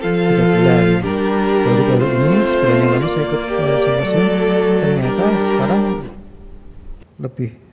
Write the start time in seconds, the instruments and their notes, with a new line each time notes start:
0.00 cello F3, viola F4, violin A4 F5
1.00 cello G3, viola D4, violin G4 A#4
1.98 cello A3, viola C4, violin F4 C5
3.00 viola A#3, cello A#3, violin D5
3.48 violin G4
3.99 cello F#3, viola A3, violin A4
5.01 cello G3, viola D4, violin G4 A#4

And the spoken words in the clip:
3 bulan. Baru-baru ini sebulan yang lalu saya ikut eh, simposium ternyata sekarang lebih